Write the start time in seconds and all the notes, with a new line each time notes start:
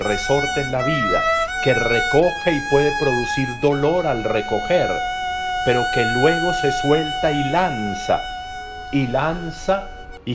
0.01 F#5
0.79 E5
1.47 F#5
2.22 G#5
3.70 F#5